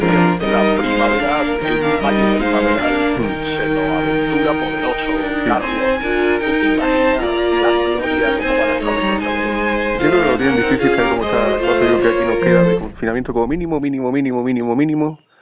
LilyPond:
<<
  \new Staff \with { instrumentName = "violin" } { \time 4/4 \tempo 4 = 150 ais'4 dis''4 f''2 | g''8 f''8 dis''4 f''2 | g''1~ | g''2 gis''2 |
g''4 a''4 ais''2 | g''4 gis''4 ais''4 gis''4~ | gis''4 f''4 fis''4 f''4 | dis''4 f''8 dis''8 cis''4 c''4 | }
  \new Staff \with { instrumentName = "violin" } { \time 4/4 f'4 ais'4 c''4 ais'4~ | ais'2 c''4 ais'4~ | ais'1~ | ais'2 c''4 ais'4~ |
ais'4 c''4 d''2 | ais'4 c''4 cis''4 c''4~ | c''2 ais'4 gis'8 ais'8 | c''2~ c''8 ais'4 a'8 | }
  \new Staff \with { instrumentName = "viola" } { \time 4/4 d'4 dis'2 d'4 | dis'8 d'8 dis'2 d'4 | dis'1~ | dis'2. f'4 |
dis'2 f'2 | dis'1~ | dis'4 f'8 dis'8 cis'8 dis'8 f'8 g'8 | gis'8 fis'8 f'2. | }
  \new Staff \with { instrumentName = "cello" } { \time 4/4 f4 g4 gis4 ais4 | dis4 g4 gis4 ais4 | dis1 | dis'4 d'4 c'4 d'4 |
dis'4 c'4 ais2 | dis'8 cis'8 c'8 ais8 gis8 g8 gis4~ | gis4 a4 ais8 c'8 cis'4 | gis4 a4 ais4 f4 | }
>>